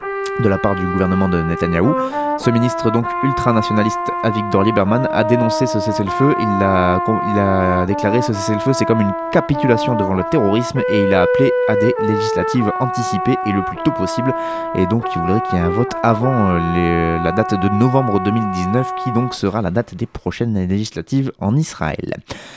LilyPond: \new Staff \with { instrumentName = "trombone" } { \time 4/4 \tempo 4 = 99 g'2. c'8 d'8 | e'4 f'2. | dis'2 f'2~ | f'4 d'8. e'2 d'16~ |
d'8. e'4 b'2 a'16~ | a'8. fis'2 e'4~ e'16~ | e'8. fis'4 g'8 e'8 fis'4~ fis'16~ | fis'1 | }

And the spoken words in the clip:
de la part du gouvernement de Netanyahou. Ce ministre donc ultranationaliste Avigdor Lieberman a dénoncé ce cessez-le-feu. Il a, déclaré ce cessez-le-feu c'est comme une capitulation devant le terrorisme et il a appelé à des législatives anticipées et le plus tôt possible. Et donc il voudrait qu'il y ait un vote avant euh, la date de novembre 2019 qui donc sera la date des prochaines législatives en Israël.